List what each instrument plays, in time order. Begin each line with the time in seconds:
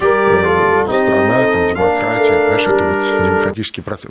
0.00 tuba G3, trombone G4, horn A#4, trumpet D5
0.44 trombone F4, horn A4
0.87 tuba C4, trombone D#4, horn G4, trumpet D#5
1.35 horn A4
1.74 tuba A#3, trombone D4, horn A#4, trumpet F5
2.17 tuba A3
2.64 tuba G3, trumpet A#4
3.09 horn A4